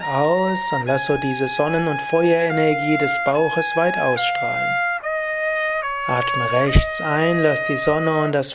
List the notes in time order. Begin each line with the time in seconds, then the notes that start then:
0.00 A#5
0.86 G#5
2.49 F5
3.34 G#5
4.16 F5
5.02 D#5
5.82 C#5
6.66 D#5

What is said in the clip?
aus und lass so diese Sonnen- und Feuerenergie des Bauches weit ausstrahlen. Atme rechts ein, lass die Sonne und das